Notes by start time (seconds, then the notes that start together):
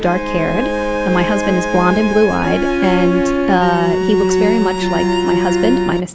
0.00 G#3 D#4 C5 G#5
2.40 C#4 F4 C#5
3.58 F#3 F#4 A#5
4.79 F4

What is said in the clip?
dark haired, and my husband is blonde and blue eyed. And uh, he looks very much like my husband, minus